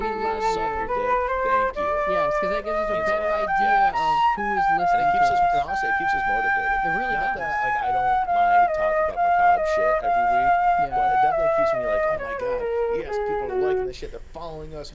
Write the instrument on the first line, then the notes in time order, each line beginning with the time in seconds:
flute
0.00 A4
0.87 B4
1.27 C5
1.75 D5
2.63 D#5
3.47 G5
3.92 A#5
4.37 G#5
4.57 G5
4.78 F5
5.67 G5
7.38 G#5
7.81 F#5
8.26 F5
8.67 D#5
9.15 F5
9.57 D#5
10.01 F5
10.89 F#5
11.31 E5
11.74 D#5
12.17 C#5
12.39 B4
12.59 A#4
13.06 G#4
13.47 F#4